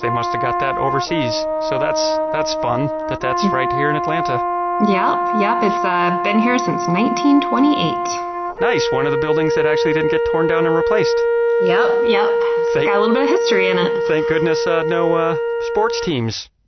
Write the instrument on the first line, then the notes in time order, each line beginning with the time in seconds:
trombone
0.00 F4
1.07 D#4
3.19 F4
8.58 A#4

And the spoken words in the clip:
They must have got that overseas. So that's that's fun that that's right here in Atlanta. Yep, yep. It's uh, been here since 1928. Nice, one of the buildings that actually didn't get torn down and replaced. Yep, yep. Thank- Got a little bit of history in it. Thank goodness uh, no uh, sports teams